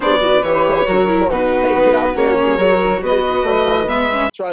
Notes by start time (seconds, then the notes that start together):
0.00 B3 D4 C#5 D5
0.20 F#4 B4
0.42 E3 G4 C#5
0.86 F#3 F#4 A#4
1.07 E4
1.29 B2 D#4 F#4 B4
1.73 B3
2.14 A#3 C#4 C#5
2.38 G#4
2.56 F#3 F#4 A#4
3.01 B3 B4 D#5
3.42 A3
3.87 G#3 B3 E5
4.12 C#4